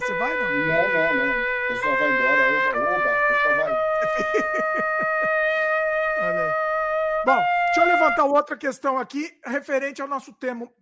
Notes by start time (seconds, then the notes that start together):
0.00 B4
1.81 C5
2.73 D5
3.66 D#5
7.26 F5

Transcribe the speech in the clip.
Você vai, não? Não, não, não. O pessoal vai embora. Eu vou, oba, vou para Havaí. Olha aí. Bom, deixa eu levantar outra questão aqui, referente ao nosso tema.